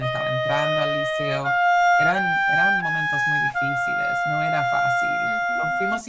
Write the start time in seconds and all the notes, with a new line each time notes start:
0.00 D#5
1.42 F5
2.13 G5
2.81 G#5
3.53 F5